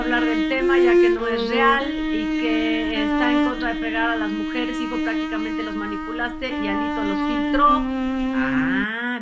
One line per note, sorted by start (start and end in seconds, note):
0.00 0.57 D#4
0.59 1.18 F4
1.19 1.78 A#3
1.80 2.94 D#4
2.94 3.52 D4
3.52 6.46 D#4
6.49 7.65 D4
7.65 8.83 C4